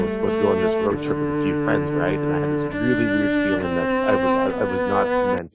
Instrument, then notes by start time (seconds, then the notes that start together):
cello
0.00 A3
0.92 D3
2.71 D4
3.61 C4
4.50 B3